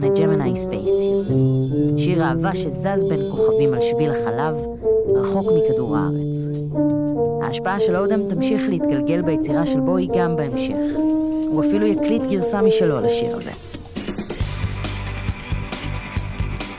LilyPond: \new Staff \with { instrumentName = "tuba" } { \time 4/4 \tempo 4 = 143 g4 fis4 g4 c4 | d4 e4 fis4 g4 | a4 ais2~ ais8 a8 | g4 a4 d2 |
d'4 ais4. a8 g4 | c'4 d'4 dis'8 d'8 c'4 | ais4 c'8 d'8 dis'4. d'8 | dis'8 d'8 c'8 ais8 a4 ais4 | }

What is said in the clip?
a Gemini spaceship. שיר אהבה שזז בין כוכבים על שביל החלב, רחוק מכדור הארץ. ההשפעה של אודם תמשיך להתגלגל ביצירה של בוי גם בהמשך. הוא אפילו יקליט גרסה משלו לשיר הזה.